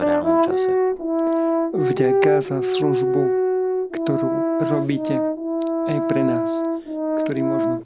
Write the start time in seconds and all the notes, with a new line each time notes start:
0.00 D4
0.23 E4
0.47 F#4
0.99 E4
1.72 F#4
1.95 G4
2.44 F#4
3.90 E4
4.89 D#4
5.35 E4
6.85 D#4
7.31 E4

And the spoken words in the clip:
reálnom čase vďaka za službu, ktorú robíte aj pre nás, ktorí môžeme